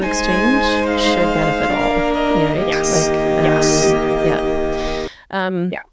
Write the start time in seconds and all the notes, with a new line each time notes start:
0.00 G#3 D#4 C5 G#5
0.86 F5
1.68 A#3 D4 A#4
2.13 D#5
2.56 D#3 A#3 G4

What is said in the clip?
exchange should benefit all. Right? Yes. Like, um, yes. yeah. Um, yeah.